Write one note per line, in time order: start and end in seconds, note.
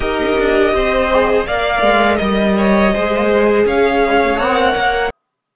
0.00 0.36 D#4
0.00 1.07 G4
0.00 0.73 A#4
0.00 1.45 D#5
0.38 0.73 D4
0.73 1.46 C4
0.73 1.46 C5
1.11 1.47 G#4
1.46 1.82 A#3
1.46 2.94 A#4
1.46 2.16 D5
1.46 2.16 F5
1.82 2.18 G#3
2.16 2.94 G3
2.16 2.52 D#5
2.16 3.63 D#5
2.57 2.93 C#5
2.93 3.65 G#3
2.93 4.38 G#4
2.93 3.66 C5
3.65 4.38 C#4
3.65 5.11 C#5
3.65 4.39 F5
4.38 4.75 C4
4.38 5.11 A#4
4.38 5.11 F#5
4.75 5.11 A#3